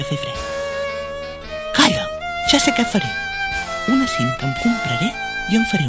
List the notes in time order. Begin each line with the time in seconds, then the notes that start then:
0.00 C#5
1.47 D#5
2.20 F5
2.93 G5
3.66 E5
4.40 F5
5.12 G5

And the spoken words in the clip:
a fer fred? Ja sé què faré. Una cinta em compraré i em faré